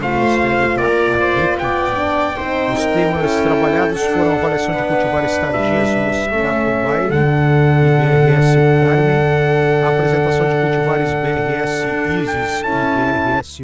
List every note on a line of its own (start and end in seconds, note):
0.00 0.79 A3
0.00 1.95 F4
0.00 0.79 C5
0.00 0.77 F5
0.77 1.57 A#3
0.77 1.18 A#4
0.77 1.56 D5
1.19 1.58 C5
1.57 2.36 B3
1.57 2.36 D5
1.57 3.95 G5
1.95 2.34 D4
2.36 3.17 C4
2.36 3.15 D#4
2.36 2.76 C5
2.78 3.14 A#4
3.14 3.96 C#4
3.14 3.94 E4
3.14 4.72 A4
3.95 4.70 D4
3.95 6.31 D4
3.95 5.52 F#5
4.70 5.49 B3
4.70 6.31 B4
5.52 6.30 G3
5.52 7.10 E5
6.30 7.09 A3
6.30 7.10 C#4
6.30 13.41 A4
7.09 11.83 D3
7.09 12.63 D4
7.09 12.23 F#5
11.85 12.63 D4
12.26 12.63 G5
12.63 13.41 C#4
12.63 13.41 E4
12.63 13.41 A5